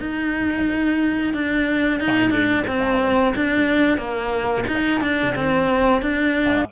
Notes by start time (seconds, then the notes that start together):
0.00 D#4
1.33 D4
2.00 D#4
2.30 D4
2.67 C4
3.35 D4
3.97 A#3
4.67 D#4
5.01 D4
5.35 C4
6.01 D4